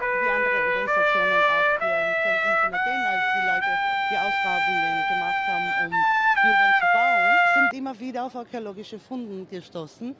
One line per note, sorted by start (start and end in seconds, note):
0.00 0.87 B4
0.87 1.78 D5
1.80 2.71 E5
2.72 3.61 F#5
3.61 5.88 G5
5.90 6.36 A5
6.36 6.80 G5
6.80 7.71 F5